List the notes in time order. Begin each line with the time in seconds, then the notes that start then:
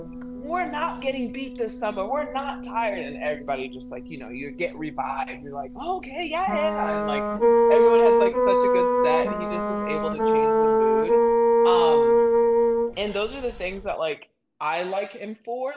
0.00 B3
6.47 G#3
7.39 A#3
8.32 B3
9.23 G#3
10.17 A3
11.06 A#3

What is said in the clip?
like, We're not getting beat this summer. We're not tired. And everybody just like, you know, you get revived. You're like, okay, yeah, yeah. And like everyone had like such a good set. He just was able to change the mood. Um, and those are the things that like I like him for.